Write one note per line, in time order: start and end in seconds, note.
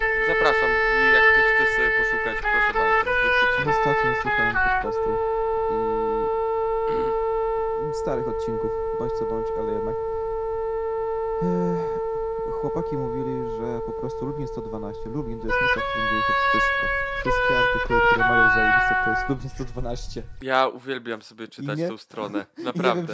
0.00 2.42 A4
2.43 2.73 G#4
2.74 3.04 A4
3.06 3.66 B4
3.66 4.24 A4
4.24 4.53 G#4
4.53 4.84 F#4
4.84 15.45 A4
15.48 15.77 B4
15.77 17.25 C#5
17.25 17.86 B4
17.89 18.18 A#4
18.18 19.39 F#4